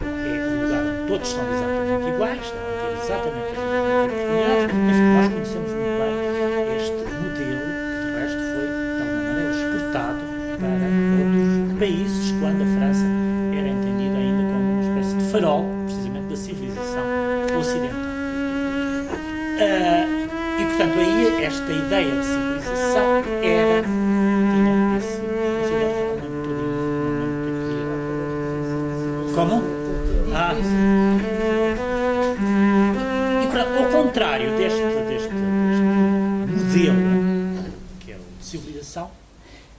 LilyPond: \new Staff \with { instrumentName = "cello" } { \time 4/4 \tempo 4 = 51 d'4 b4 ais4 b8 a8 | g8 a4. d'2~ | d'4 fis4 g2~ | g2~ g16 b4 cis'8.~ |
cis'16 dis'4 e'4 cis'4 b8 a16~ | a16 g4 a4 d4.~ d16~ | d2 g8 a8 b8 g8 | c'8 b8 a4 g4 fis4 | }